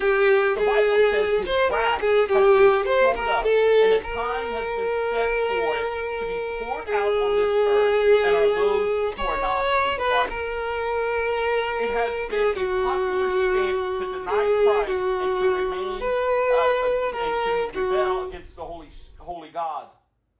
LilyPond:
\new Staff \with { instrumentName = "violin" } { \time 4/4 \tempo 4 = 105 g'4 gis'4. c''8 ais'8 gis'8 | g'4 c''8 ais'8 a'4 ais'4~ | ais'1 | gis'1 |
cis''4. b'8 ais'2~ | ais'4. gis'8 fis'2~ | fis'4 gis'4 fis'2 | b'2 ais'4 fis'4 | }